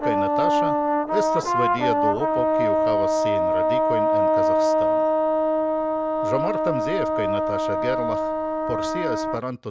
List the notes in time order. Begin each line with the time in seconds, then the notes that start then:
0.00 D4
1.07 D#4
1.44 F4
1.79 D4
2.19 D#4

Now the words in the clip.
kaj Nataša estas vadija duopov, ki ju havas siajn radikojn en Kazahstano. Žamart Amzejev kaj Nataša Gerlah Por sia Esperanto